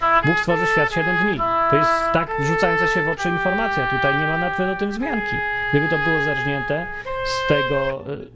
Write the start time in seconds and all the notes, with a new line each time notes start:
0.01 E4
0.22 G#4
0.48 A4
0.90 G#4
1.37 E4
2.27 A4
3.17 G4
5.01 G#4
7.05 C5